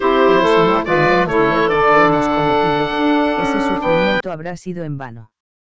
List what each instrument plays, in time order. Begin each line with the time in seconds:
0.00 bassoon C4, saxophone E4, clarinet G4, oboe C5
0.41 bassoon A3, clarinet A4
0.85 bassoon G#3, saxophone F4, clarinet B4, oboe D5
1.25 bassoon A3, saxophone E4, clarinet A4, oboe C#5
1.66 bassoon D3, saxophone D4, oboe D5
2.11 oboe F#5
2.98 bassoon D4
3.36 bassoon C#4
3.81 bassoon B3, clarinet B4, oboe G5